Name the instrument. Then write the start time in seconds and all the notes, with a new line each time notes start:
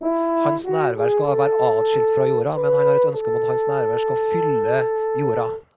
horn
0.01 E4
0.64 F#4
0.95 G#4
1.24 A4
2.54 B4
3.12 A4